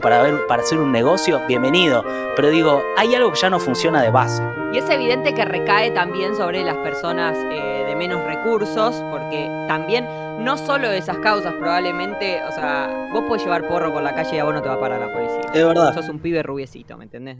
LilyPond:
<<
  \new Staff \with { instrumentName = "trumpet" } { \time 4/4 \tempo 4 = 119 f''4 d''4 g''4 f''4 | dis''4 f''8 dis''8 d''4 c''4 | ais'2 dis''2~ | dis''4 f''4 dis''4 f''4~ |
f''4 g''2.~ | g''2 dis''4 f''4 | g''4 gis''2 g''4~ | g''4 f''2 g''4 | }
  \new Staff \with { instrumentName = "horn" } { \time 4/4 c''4 ais'2. | c''2 ais'4 a'4 | f'4 g'2. | gis'2 g'4 c''4 |
ais'1~ | ais'1~ | ais'4 c''4 ais'2 | c''2 ais'2 | }
  \new Staff \with { instrumentName = "trombone" } { \time 4/4 f'2 dis'4 f'4 | g'4 f'2~ f'8 dis'8 | d'4 dis'2 ais4 | c'4 cis'4 dis'2 |
d'4 dis'2.~ | dis'2 g'4 f'4 | dis'2 f'4 dis'4~ | dis'2 d'4 ais4 | }
  \new Staff \with { instrumentName = "tuba" } { \time 4/4 a4 ais4 dis'4 d'4 | c'8 ais8 a4 ais4 f4 | ais,4 dis2. | gis4 cis'4 c'4 gis4 |
ais4 dis2.~ | dis2 dis'4 d'4 | cis'4 c'4 d'4 dis'8 d'8 | c'8 ais8 gis4 ais4 dis4 | }
>>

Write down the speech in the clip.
para, ver, para hacer un negocio, bienvenido, pero digo, hay algo que ya no funciona de base. Y es evidente que recae también sobre las personas eh, de menos recursos, porque también no solo esas causas, probablemente, o sea, vos podés llevar porro por la calle y a vos no te va a parar la policía. Es verdad. Sos un pibe rubiecito, ¿me entendés?